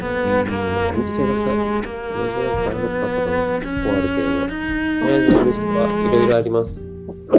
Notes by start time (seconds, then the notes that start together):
0.00 B3
0.48 A#3
0.93 G#3
1.84 A#3
2.72 B3
3.64 C#4
4.49 D#4
5.41 G#3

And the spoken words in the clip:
おん。店がさ、お店なんかどっかあったかな？結構あるけれど、とりあえずお店はいろいろあります。